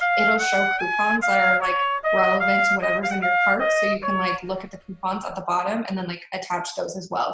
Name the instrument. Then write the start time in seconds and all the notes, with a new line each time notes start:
trumpet
0.00 F5
0.39 F#5
0.79 G#5
1.21 F5
1.61 C#5
2.03 D#5
2.40 F5
2.81 D#5
3.02 F5
3.10 F#5
3.21 F5
3.59 D#5
4.02 C#5